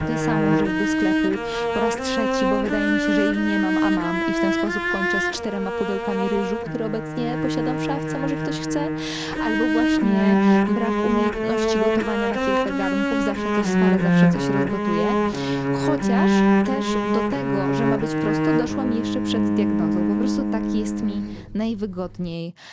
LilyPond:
\new Staff \with { instrumentName = "cello" } { \time 4/4 \tempo 4 = 90 dis4 dis'4 ais4 c'4 | d'4 dis'4 e'4 f'4 | ais2 dis2~ | dis2 dis'4 g4 |
gis4 a4 ais8 c'8 cis'4 | gis8 fis8 f8 cis8 gis4 cis4 | g4 gis4 cis4 dis4 | gis,1 | }